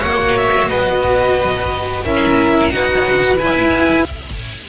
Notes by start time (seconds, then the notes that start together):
0.00 A#3 F#4 C#5 F#5
0.36 E5
0.68 B3 B4 D#5
2.04 C#4 E4 A#4 E5
2.69 D#4 F#4 B4 F#5
3.38 E4 G#5